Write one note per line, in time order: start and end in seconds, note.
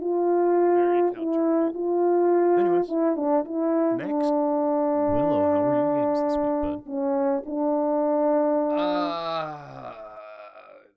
0.00 1.14 F4
1.16 1.73 E4
1.74 2.88 F4
2.88 3.16 E4
3.16 3.44 D4
3.44 3.99 E4
3.99 6.85 D4
6.86 7.43 C#4
7.45 9.17 D4